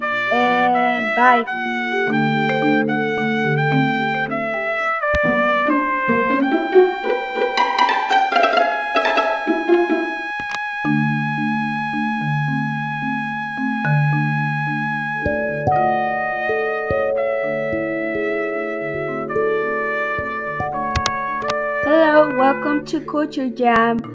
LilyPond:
\new Staff \with { instrumentName = "trumpet" } { \time 4/4 \tempo 4 = 84 d''4 e''4 fis''4 g''4 | fis''4 g''4 e''4 d''4 | c''4 g''2. | gis''1~ |
gis''1~ | gis''2 dis''2 | e''2. d''4~ | d''4 cis''4 d''4 b'4 | }